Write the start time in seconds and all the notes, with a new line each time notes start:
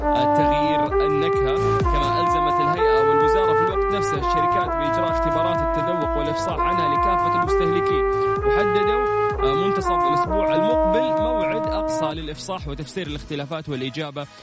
0.00 D4
0.90 G4
1.84 F4
2.77 A4
3.73 G4
4.20 F4
4.67 E4
6.57 F4
7.47 G4
8.41 G#4
9.38 G4
9.84 F4
10.28 D#4